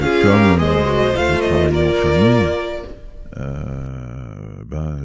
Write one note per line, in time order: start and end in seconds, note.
0.00 0.57 C#4
0.00 0.30 F4
0.00 0.31 G#4
0.00 0.57 F5
0.30 0.57 G4
0.30 0.60 A#4
0.57 1.14 G#3
0.57 0.85 G#4
0.57 1.70 C5
0.57 1.15 D#5
0.85 1.13 F#4
1.14 1.70 A3
1.14 2.84 F4
1.14 1.40 F5
1.40 1.69 D#5
1.70 2.83 A#3
1.70 2.83 A#4
1.70 2.87 D5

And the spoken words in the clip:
euh, comme je travaillais en famille, ben,